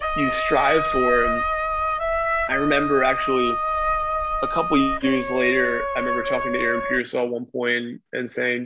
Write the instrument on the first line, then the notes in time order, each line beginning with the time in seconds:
flute
0.00 D#5
2.00 E5
2.50 D#5
5.02 C#5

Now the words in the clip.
you strive for. And I remember actually a couple years later, I remember talking to Aaron Peirsol at one point and saying,